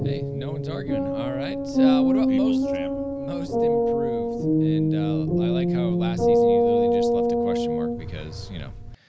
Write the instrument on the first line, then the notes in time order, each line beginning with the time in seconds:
tuba
0.00 C#3
0.87 C#4
1.74 C4
2.60 C#4
3.51 A#3
4.39 D#3
5.29 F3
6.18 A#3